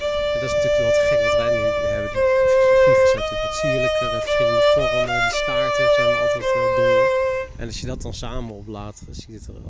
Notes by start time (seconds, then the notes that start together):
0.00 D5
2.14 C5
3.17 D#5
4.26 D5
4.79 D#5
5.07 F5
5.32 D5
6.40 C5